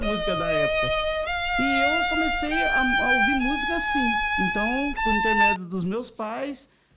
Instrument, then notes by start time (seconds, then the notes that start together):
violin
0.02 D#5
1.26 F5
2.50 G5
3.39 G#5
4.95 A5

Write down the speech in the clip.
música da época. E eu comecei a, a ouvir música assim. Então, por intermédio dos meus pais,